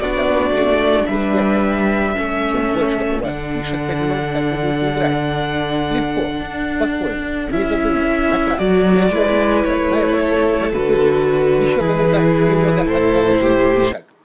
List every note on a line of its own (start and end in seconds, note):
0.00 0.50 B3
0.00 2.14 D4
0.00 1.07 F#4
0.00 1.06 D5
0.50 1.04 A3
1.06 2.15 G3
1.06 2.16 B4
1.06 3.20 E5
2.14 3.23 A3
2.14 3.21 C#4
2.14 9.11 A4
3.23 6.41 D3
3.23 7.51 D4
3.23 7.51 F#5
6.41 7.48 D4
7.50 8.57 C#4
7.50 8.58 E4
7.50 8.58 E5
8.58 9.10 F#3
8.58 9.11 F#4
8.58 9.64 D5
9.10 9.63 G#3
9.10 10.72 E4
9.10 10.18 B4
9.64 10.72 A3
9.64 10.71 C#5
10.20 11.79 A4
10.72 11.79 D3
10.72 11.79 F#4
10.72 12.87 B4
11.79 12.86 E3
11.79 13.93 E4
11.79 12.85 G#4
12.85 13.93 A2
12.85 13.39 A4
12.85 13.93 C5
13.41 13.93 G4